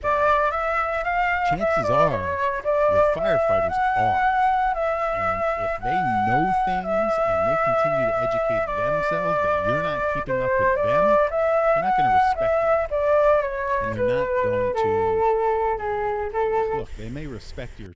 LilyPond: \new Staff \with { instrumentName = "flute" } { \time 4/4 \tempo 4 = 114 d''4 e''4 f''4 e''8 d''8 | cis''4 d''4 e''4 fis''4~ | fis''4 e''2 fis''4~ | fis''4 e''2.~ |
e''8 d''2. c''8~ | c''8 d''4 e''4 fis''4 e''8~ | e''8 d''4 cis''4 b'4. | a'2 gis'4 a'4 | }